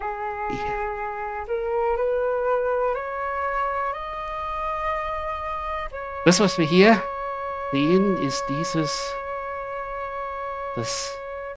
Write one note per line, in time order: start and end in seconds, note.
0.00 1.45 G#4
1.47 1.96 A#4
1.97 2.95 B4
2.95 3.93 C#5
3.93 5.89 D#5
5.91 11.56 C#5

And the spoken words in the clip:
an ihr. Das, was wir hier sehen, ist dieses, dass